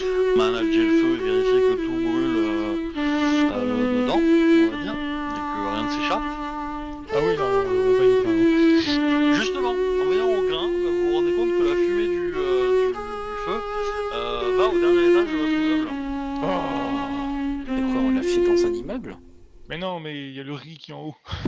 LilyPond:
\new Staff \with { instrumentName = "viola" } { \time 4/4 \tempo 4 = 102 fis'4 e'4 fis'4 e'4~ | e'4 d'4 b4 e'4 | d'1 | a'8 g'8 fis'4 e'4 d'4 |
fis'2 f'2~ | f'4 fis'4 gis'2~ | gis'8 fis'8 f'4 dis'4 cis'4~ | cis'2 c'4 f'4 | }